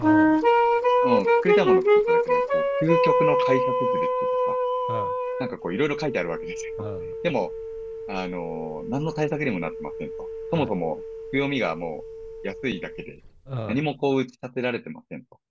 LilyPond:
\new Staff \with { instrumentName = "saxophone" } { \time 4/4 \tempo 4 = 146 dis'4 ais'4 b'4 ais'8 gis'8 | fis'8 gis'8 ais'8 b'8 cis''4 b'4~ | b'1~ | b'4. a'2~ a'8~ |
a'1~ | a'1~ | a'1~ | a'1 | }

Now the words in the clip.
うん。あの、作りたいものを作っただけなこう、究極の会社設立とか、うん。なんかこう、いろいろ書いてあるわけですよ。うん。でも、あの、何の対策にもなってませんと。そもはい。そも、強みがもう安いだけで、うん。何もこう打ち立てられてませんと。